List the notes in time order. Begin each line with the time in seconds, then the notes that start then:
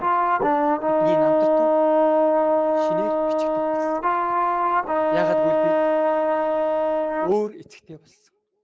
0.00 F4
0.42 D4
0.80 D#4
4.02 F4
4.86 D#4